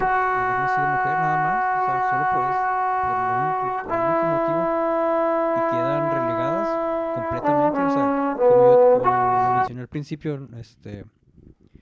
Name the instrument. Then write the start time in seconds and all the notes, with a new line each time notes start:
trombone
0.00 F#4
3.89 E4
7.42 D4
7.72 C#4
8.36 B3
9.04 F#4